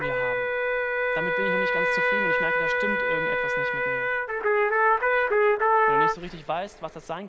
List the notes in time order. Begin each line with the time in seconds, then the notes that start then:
0.00 B4
4.28 A4
4.44 G#4
4.70 A4
5.01 B4
5.30 G#4
5.60 A4